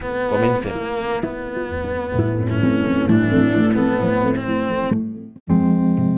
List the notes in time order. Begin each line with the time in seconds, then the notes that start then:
0.01 B3
0.63 A#3
1.23 B3
2.49 C#4
3.09 D4
3.73 B3
4.36 C4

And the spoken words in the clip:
Comencemos.